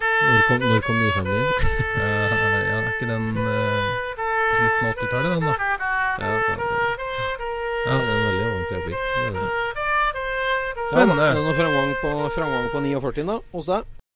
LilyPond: \new Staff \with { instrumentName = "oboe" } { \time 4/4 \tempo 4 = 148 a'4. b'8 cis''4 b'4 | a'1~ | a'16 b'2 a'4.~ a'16~ | a'16 b'4 a'8 g'8 fis'4 a'8.~ |
a'16 ais'4 c''4 ais'4.~ ais'16~ | ais'2 c''4 ais'4 | d''4 c''4. ais'4. | c''2 ais'2 | }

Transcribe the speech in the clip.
Når kom, når kom 959 inn? uh, ja, er ikke den uh, på slutten av 80-tallet, den, da? ja, ja, det er det. Ja. Det er en veldig avansert bil. Det er det. Spennende. Ja, er det noe framgang på, framgang på 49 da, hos deg?